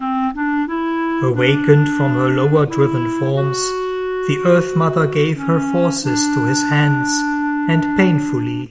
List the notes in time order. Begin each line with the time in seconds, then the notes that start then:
0.00 C4
0.33 D4
0.67 E4
1.32 D4
2.67 E4
3.33 F#4
5.35 C#4
6.01 D4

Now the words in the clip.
Awakened from her lower driven forms, the Earth Mother gave her forces to his hands, and painfully